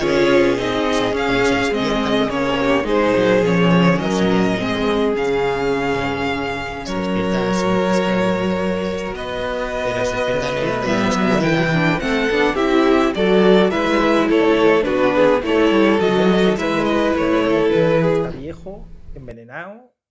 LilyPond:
<<
  \new Staff \with { instrumentName = "violin" } { \time 4/4 \tempo 4 = 105 cis''4 dis''4 f''4 dis''4 | cis''4 c''4 cis''4 dis''4~ | dis''4 f''2. | cis''1 |
dis''2. e''4 | g''4 fis''4 e''4 d''4 | e''4 cis''4 b'4 cis''4 | dis''4 e''8 dis''8 cis''4 b'4 | }
  \new Staff \with { instrumentName = "violin" } { \time 4/4 gis'1~ | gis'8 g'8 gis'2 ais'4 | gis'1 | ais'1 |
b'1~ | b'4 a'4 g'4 a'4 | b'4 a'4 fis'8 gis'8 a'4~ | a'4 b'4. a'4 gis'8 | }
  \new Staff \with { instrumentName = "viola" } { \time 4/4 f'4 dis'4 cis'4 c'4 | cis'4 dis'4 cis'2 | c'4 cis'2.~ | cis'4 fis'2.~ |
fis'2. b4 | e'8 d'8 c'8 d'8 e'4 fis'4 | e'2 d'4 e'4 | fis'4 e'2. | }
  \new Staff \with { instrumentName = "cello" } { \time 4/4 cis'4 c'4 cis'4 gis4 | ais4 gis8 fis8 f4 fis4 | gis4 cis2. | fis1 |
b2~ b8 a8 g8 fis8 | e4 a8 b8 c'4 fis4 | gis4 a4 b4 a8 g8 | fis4 gis4 a4 e4 | }
>>